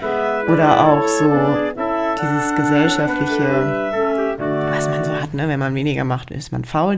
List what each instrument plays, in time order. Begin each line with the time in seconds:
0.00 tuba G#3, clarinet B3 E5, trumpet B4
0.42 clarinet E4 D5
0.85 tuba A3, trumpet A4, clarinet C#5
1.27 tuba B3, clarinet D4 D5
1.53 trumpet G#4
1.75 tuba C#4, clarinet E4 E5, trumpet A4
2.17 tuba D4, clarinet D4 F#5
2.84 tuba C#4
3.06 tuba B3, trumpet B4
3.28 tuba A3
3.48 tuba G3, clarinet E5
3.92 tuba A3, clarinet C#4, trumpet A4
4.17 trumpet G4
4.35 tuba D3, clarinet A3 D5, trumpet F#4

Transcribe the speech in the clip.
Oder auch so dieses gesellschaftliche, was man so hat, ne? wenn man weniger macht, ist man faul.